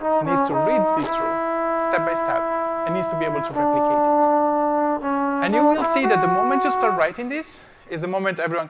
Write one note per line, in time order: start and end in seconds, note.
0.00 0.25 D#4
0.25 0.50 C#4
0.53 1.02 D#4
1.04 3.53 E4
3.53 5.00 D4
5.00 5.50 C#4
5.51 5.76 D4
5.80 6.03 E4
6.03 7.03 F#4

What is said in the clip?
needs to read it through step by step, and needs to be able to replicate it. And you will see that the moment you start writing this is the moment everyone